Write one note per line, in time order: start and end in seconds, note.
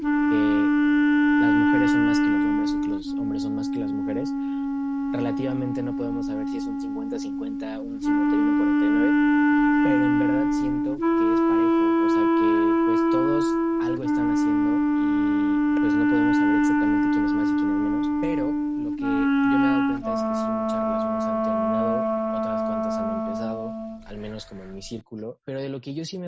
0.00 3.00 D4
3.00 8.00 C#4
8.01 10.98 D4
10.98 13.98 E4
14.00 18.98 D4
18.98 19.98 C#4
20.00 24.00 A3